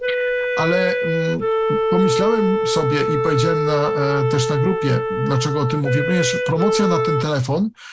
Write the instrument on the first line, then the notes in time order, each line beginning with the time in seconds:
clarinet
0.00 B4
1.39 A4
5.83 B4
6.56 A4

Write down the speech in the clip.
ale mm, pomyślałem sobie i powiedziałem na, e, też na grupie, dlaczego o tym mówię, ponieważ promocja na ten telefon